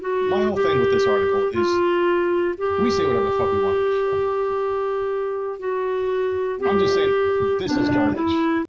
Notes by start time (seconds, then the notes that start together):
0.00 F#4
0.53 G4
1.53 F4
2.57 G4
5.59 F#4
6.59 G4
7.64 D4
8.14 E4